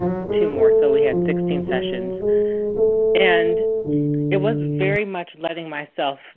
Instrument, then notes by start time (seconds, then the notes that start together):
tuba
0.00 F#3
0.28 G#3
0.56 A3
1.11 F3
1.67 F#3
2.20 G#3
2.76 A3
3.85 D3